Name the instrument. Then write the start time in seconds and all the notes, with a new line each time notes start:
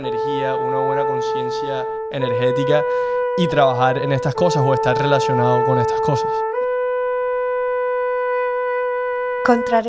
horn
0.02 A4
2.18 B4
4.35 A4
6.53 B4